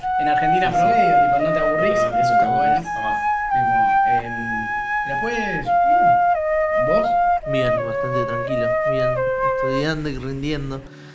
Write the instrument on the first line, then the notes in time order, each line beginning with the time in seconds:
flute
0.00 F#5
0.71 F5
1.39 D#5
2.11 F5
2.43 F#5
2.84 G#5
3.50 G5
4.23 G#5
5.64 F5
6.34 D#5
7.03 F5
7.42 D#5
7.77 C#5
8.47 D#5
9.15 C5